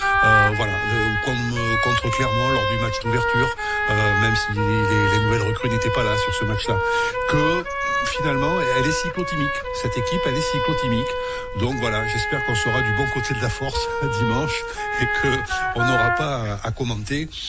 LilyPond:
\new Staff \with { instrumentName = "oboe" } { \time 4/4 \tempo 4 = 118 g'4 gis'2 cis''4 | c''2 ais'4 gis'4~ | gis'4 ais'2 b'4~ | b'4 ais'4 b'4 cis''4 |
b'2 cis''4 b'4~ | b'2. gis'4~ | gis'2. ais'4~ | ais'4 gis'4. fis'8 f'4 | }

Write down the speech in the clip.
voilà, ou comme contre Clermont lors du match d'ouverture, même si les, les nouvelles recrues n'étaient pas là sur ce match-là, que finalement elle est cyclotimique. Cette équipe, elle est cyclotimique. Donc voilà, j'espère qu'on sera du bon côté de la force dimanche et que on n'aura pas à, commenter